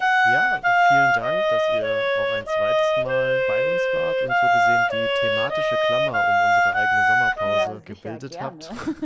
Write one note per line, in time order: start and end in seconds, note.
0.00 0.60 F#5
0.63 1.21 F5
1.21 1.81 D#5
1.81 2.43 C#5
2.46 3.06 D#5
3.06 4.28 C5
4.28 4.90 F5
4.90 5.49 C#5
5.49 6.10 D#5
6.12 6.73 F5
6.73 7.34 F#5
7.36 7.66 D#5